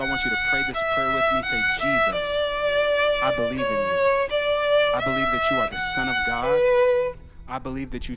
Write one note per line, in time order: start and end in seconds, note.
0.00 0.71 F#5
0.74 1.42 E5
1.42 1.78 F#5
1.79 2.12 E5
2.12 3.55 D5
3.57 4.28 C#5
4.30 4.98 D5
4.98 5.70 E5
5.71 6.42 F#5
6.42 7.14 B4